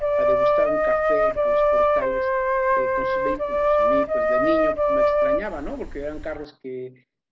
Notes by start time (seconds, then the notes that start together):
0.00 D5
0.64 D#5
1.35 D5
2.01 C5
3.38 D5
4.07 D#5
4.75 D5